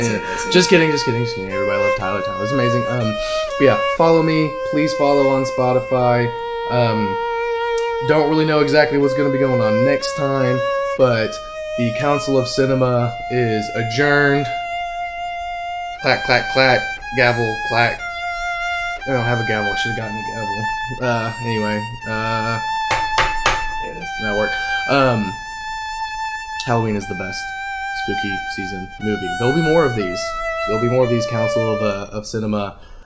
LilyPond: \new Staff \with { instrumentName = "violin" } { \time 4/4 \tempo 4 = 60 ais'4. c''8 cis''4 dis''8 cis''8 | c''2 ais'2~ | ais'4 c''4 cis''4 dis''4~ | dis''4 f''2. |
g''4 gis''4 f''4 g''4 | a''4 ais''4 a''2 | g''4 a''2 g''4~ | g''4 fis''4 e''4 d''4 | }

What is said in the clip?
see, yeah. I see. Just kidding, just kidding, just kidding. Everybody love Tyler. Tyler's amazing. Um, but yeah, follow me. Please follow on Spotify. Um, don't really know exactly what's going to be going on next time, but the Council of Cinema is adjourned. Clack, clack, clack. Gavel, clack. I don't have a gavel. I should have gotten a gavel. Uh, anyway, uh, it is. That worked. Um, Halloween is the best spooky season movie. There'll be more of these. There'll be more of these Council of uh, of Cinema